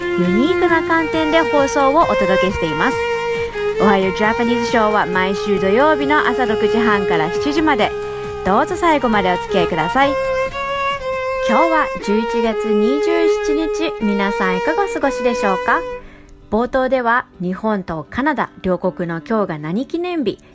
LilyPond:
\new Staff \with { instrumentName = "violin" } { \time 4/4 \tempo 4 = 120 f'2 ais'2 | c''4 ais'2 gis'8 a'8 | ais'2 gis'2~ | gis'1~ |
gis'2 ais'4 gis'8 ais'8 | c''4 cis''4 c''2 | ais'4 gis'2. | ais'2 b'2 | }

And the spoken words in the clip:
ユニークな観点で放送をお届けしています。おはようジャパニーズショーは毎週土曜日の朝6時半から7時まで。どうぞ最後までお付き合いください。今日は11月27日、皆さんいかがお過ごしでしょうか？冒頭では日本とカナダ両国の今日が何記念日、